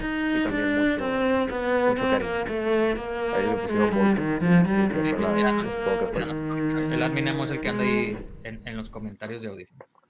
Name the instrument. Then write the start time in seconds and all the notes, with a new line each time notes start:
cello
0.00 D#4
0.49 D4
0.99 C4
1.50 B3
1.97 C4
2.20 A#3
2.48 A3
2.96 A#3
3.69 G#3
3.91 G3
4.17 D#3
4.41 F3
4.65 G3
4.92 D#3
5.17 G#3
5.63 A#3
6.17 D#3
7.63 G#3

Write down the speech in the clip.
y también mucho, mucho cariño. Ahí le pusieron Voltur, sí, que, fue la. supongo que fue. El admin es el que anda ahí en, en los comentarios de